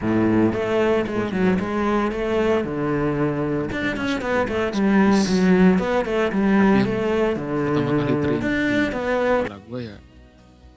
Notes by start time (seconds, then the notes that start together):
0.01 A2
0.52 A3
1.06 G#3
1.32 F#3
1.59 G#3
2.11 A3
2.64 D3
3.72 D4
3.96 C#4
4.21 B3
4.48 A3
4.72 G3
5.26 F#3
5.78 B3
6.05 A3
6.32 G3
6.84 A3
7.35 D3
8.41 D4
8.92 B3